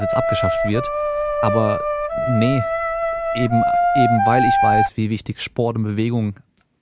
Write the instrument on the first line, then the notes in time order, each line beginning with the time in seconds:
flute
0.00 E5
0.72 D5
2.08 E5
3.49 F5
4.17 G5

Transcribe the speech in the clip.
jetzt abgeschafft wird. Aber nee, eben, eben weil ich weiß, wie wichtig Sport und Bewegung